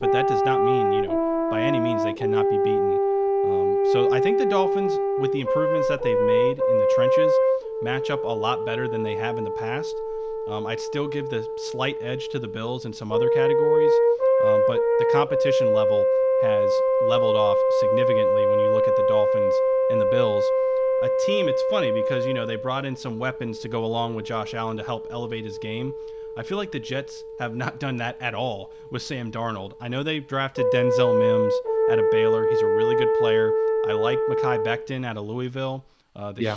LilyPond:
\new Staff \with { instrumentName = "horn" } { \time 4/4 \tempo 4 = 55 g'4 e'4 g'2~ | g'4 c''8 b'8 c''4 a'4~ | a'1 | ais'4 c''8 ais'8 c''2~ |
c''1~ | c''4 a'2.~ | a'1 | b'4 a'2. | }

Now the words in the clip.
but that does not mean you know by any means they cannot be beaten. Um, so I think the Dolphins, with the improvements that they've made in the trenches, match up a lot better than they have in the past. Um, I'd still give the slight edge to the Bills in some other categories. Um, but the competition level has leveled off significantly when you look at the Dolphins and the Bills. A team, it's funny because, you know, they brought in some weapons to go along with Josh Allen to help elevate his game. I feel like the Jets have not done that at all with Sam Darnold. I know they drafted Denzel Mims out of Baylor. He's a really good player. I like Mekhi Becton out of Louisville, uh, the yeah.